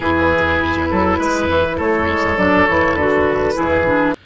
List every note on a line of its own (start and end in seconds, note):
0.00 0.89 E3
0.00 2.38 E4
0.00 0.89 G#4
0.00 1.77 B4
0.90 1.18 F#3
0.90 1.18 A4
1.18 1.48 G#3
1.18 1.76 B4
1.49 1.79 E3
1.76 2.07 A3
1.76 3.54 A4
1.76 2.38 C#5
2.07 2.37 G#3
2.37 2.66 F#3
2.37 2.67 D4
2.37 2.66 D5
2.66 2.94 E3
2.66 2.99 E4
2.66 2.95 C#5
2.94 3.54 D3
2.94 3.53 F#4
2.94 4.14 B4
3.53 4.14 E3
3.53 3.83 E4
3.53 4.14 G#4
3.86 4.14 D4